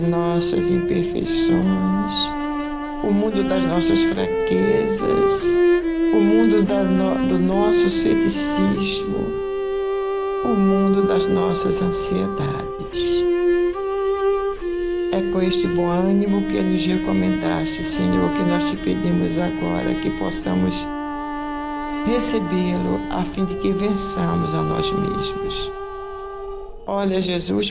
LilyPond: \new Staff \with { instrumentName = "viola" } { \time 4/4 \tempo 4 = 72 f'4. e'8 d'2 | c'8 e'8 a'4 g'8 f'8 e'4 | c'4 f'8 e'8 d'8 g'4.~ | g'2.~ g'8 f'8~ |
f'8 g'4 f'2 dis'8~ | dis'4. d'4 dis'4.~ | dis'8 d'2.~ d'8 | g'1 | }